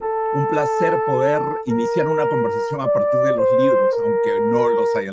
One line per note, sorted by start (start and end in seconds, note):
0.00 1.67 A4
1.67 2.79 A#4
2.83 3.37 D5
3.37 3.92 C5
3.92 5.04 A#4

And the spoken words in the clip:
un placer poder iniciar una conversación a partir de los libros, aunque no los haya